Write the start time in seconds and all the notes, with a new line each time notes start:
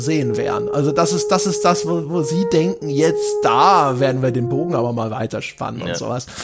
0.00 G#4
2.11 A#4
2.79 G#4
3.84 F#4
4.22 F4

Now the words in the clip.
sehen wären. Also das ist, das ist das, wo, wo sie denken, jetzt da werden wir den Bogen aber mal weiterspannen und sowas.